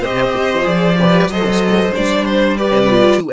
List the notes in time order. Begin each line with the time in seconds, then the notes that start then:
0.00 C4 G4 C5 D#5
0.62 F3 G#4 D5
0.98 G4 B4
1.27 F#3 A4 C5 D#5
1.94 G3 D4 D5
2.24 C5
2.57 G4 B4 D5
2.89 F4